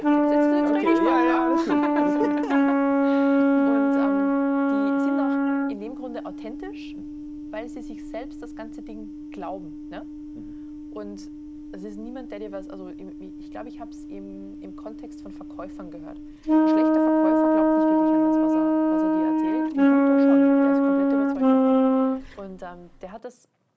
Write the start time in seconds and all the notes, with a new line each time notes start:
0.00 D4
0.82 E4
1.66 D4
2.45 C#4
5.74 D4
16.43 D#4
19.72 C#4
21.36 C4